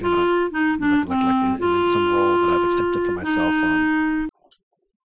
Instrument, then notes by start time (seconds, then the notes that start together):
clarinet
0.00 F4
0.50 D#4
0.78 D4
1.06 C4
1.58 F4
3.21 D#4